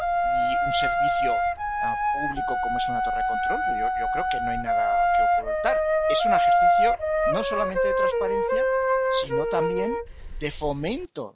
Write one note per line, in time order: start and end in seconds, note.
0.00 1.54 F5
1.57 2.34 G#5
2.34 4.64 F#5
4.64 5.41 F5
5.42 6.19 D#5
6.19 6.95 F5
6.99 7.32 D#5
7.32 7.71 C#5
7.74 8.11 C5
8.11 8.48 A#4
8.48 9.25 C5
9.28 10.05 A#4